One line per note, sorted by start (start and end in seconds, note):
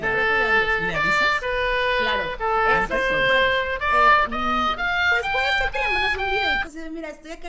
0.02 0.93 A4
0.93 1.41 D5
1.41 2.37 B4
2.39 2.87 A4
2.89 3.80 C5
3.80 4.27 D5
4.31 4.77 D#5
4.77 5.22 F5
5.22 5.70 G5
5.73 6.17 G#5
6.17 6.65 G5